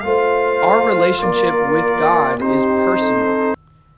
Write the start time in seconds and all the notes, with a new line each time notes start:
0.00 A3 F4 C5 F5
1.19 A#3 A#4 D5
2.39 C4 D#4 G4 C5
2.98 A4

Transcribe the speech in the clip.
our relationship with God is personal.